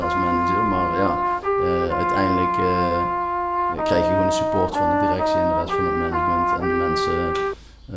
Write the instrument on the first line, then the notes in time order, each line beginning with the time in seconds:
trombone
0.01 F4
1.42 G4
1.90 F4
3.77 D#4
4.74 D4
5.18 D#4
5.69 G4
6.12 F4
6.61 G4